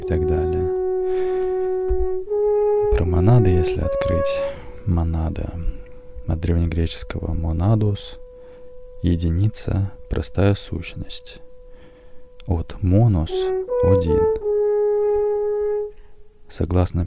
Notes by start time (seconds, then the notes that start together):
0.00 F#4
2.26 G#4
3.03 F#4
3.81 C#5
4.54 B4
13.29 F#4
13.68 B4
14.06 A4
14.41 G#4